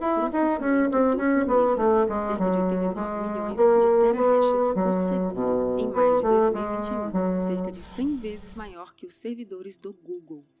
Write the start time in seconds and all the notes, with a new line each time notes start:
0.00 E4
0.32 D#4
0.59 C#4
0.91 C4
1.16 C#4
1.47 B3
1.76 A3
2.08 G#3
2.38 F#3
2.94 G#3
3.56 A#3
4.15 B3
4.74 F#3
5.33 B2
5.93 B3
6.22 A3
6.53 G#3
7.12 F#3